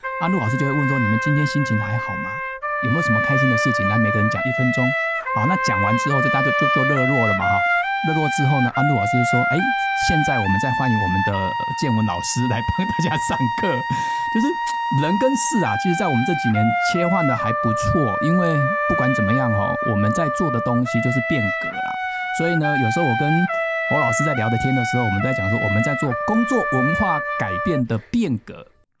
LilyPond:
\new Staff \with { instrumentName = "trumpet" } { \time 4/4 \tempo 4 = 69 c''2. d''4~ | d''4 e''4 c''4 d''4 | e''8 f''8 g''4 f''4 g''4 | a''4 ais''2.~ |
ais''2 g''4 f''8 e''8 | d''1 | e''4 fis''4 g''4 e''4 | fis''4 e''4 d''2 | }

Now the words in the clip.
安陆老师就会问说：“你们今天心情还好吗？有没有什么开心的事情？”来，每个人讲一分钟。好，那讲完之后，就大家就就就热络了嘛哈。热络之后呢，安路老师就说：“哎，现在我们再欢迎我们的建文老师来帮大家上课。就是人跟事啊，其实，在我们这几年切换的还不错。因为不管怎么样哦，我们在做的东西就是变革啦。所以呢，有时候我跟侯老师在聊的天的时候，我们在讲说，我们在做工作文化改变的变革。